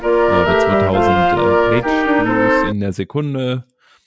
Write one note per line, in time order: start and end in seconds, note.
0.00 0.44 A#3
0.00 0.45 F4
0.00 0.91 A#4
0.00 0.45 D5
0.44 0.67 A3
0.44 0.90 G4
0.44 0.90 E5
0.69 0.92 G3
0.91 1.11 A3
0.91 1.82 F4
0.91 1.35 C5
0.91 1.36 F5
1.11 1.33 F3
1.35 1.84 A#3
1.35 1.80 A#4
1.35 1.81 D5
1.82 2.05 D#4
1.82 2.72 D#4
1.82 2.24 G4
1.82 2.27 A#4
2.05 2.26 D4
2.24 2.71 C4
2.24 2.69 A4
2.24 2.72 C5